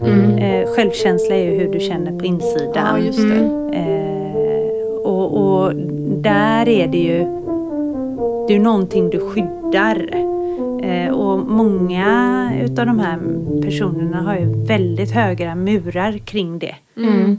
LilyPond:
\new Staff \with { instrumentName = "tuba" } { \time 4/4 \tempo 4 = 125 ais,4 ais4 a4 g4 | f4 ais4 c'4 d'4 | g4 a2 d4~ | d4 d'4 c'4 f'8 e'8 |
d'8 c'8 ais4. a8 g8 f'8 | e'4 f'4 b4 c'4 | a8 f8 g4 c4 f8 e8 | d4 e4 a,2 | }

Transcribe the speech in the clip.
Mm. Eh, självkänsla är ju hur du känner på insidan. Ja. Eh, och, och, där är det ju... Det är någonting du skyddar. Eh, och många av de här personerna har ju väldigt höga murar kring det mm.